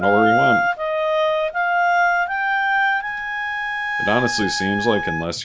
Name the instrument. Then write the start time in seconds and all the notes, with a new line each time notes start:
clarinet
0.00 F5
0.76 D#5
1.53 F5
2.27 G5
3.01 G#5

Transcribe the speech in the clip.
know where he went. It honestly seems like unless